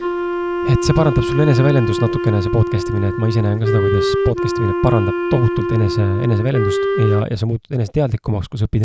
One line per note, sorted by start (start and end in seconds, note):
0.00 3.60 F4
3.62 4.33 G4
4.33 6.50 F4
6.51 7.23 G4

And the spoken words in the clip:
et see parandab sul eneseväljendust natukene, see podcast imine, et ma ise näen ka seda, kuidas podcast imine parandab tohutult enese, eneseväljendust ja, ja sa muutud eneseteadlikumaks, kui sa õpid